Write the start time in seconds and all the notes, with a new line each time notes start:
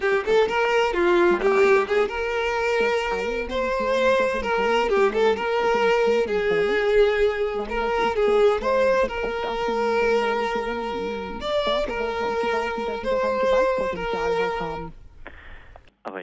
0.01 G4
0.25 A4
0.48 A#4
0.93 F4
1.41 G4
1.87 G#4
2.08 A#4
3.49 C5
4.42 A#4
4.89 G4
5.13 A4
5.36 A#4
6.27 G#4
7.69 A#4
8.15 G#4
8.61 C5
9.08 A#4
11.40 D5
11.88 A#4
13.03 C5
13.95 A#4